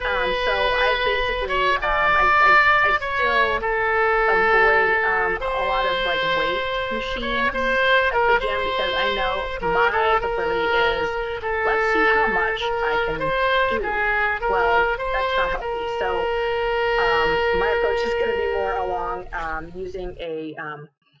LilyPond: \new Staff \with { instrumentName = "oboe" } { \time 4/4 \tempo 4 = 100 b'2~ b'8 cis''8 d''4~ | d''4 cis''4 a'2~ | a'4 c''2. | cis''8 c''4 ais'8 c''2 |
ais'8 a'8 ais'2 a'4~ | a'4 ais'4 c''4 gis'4 | ais'4 c''4 ais'2~ | ais'1 | }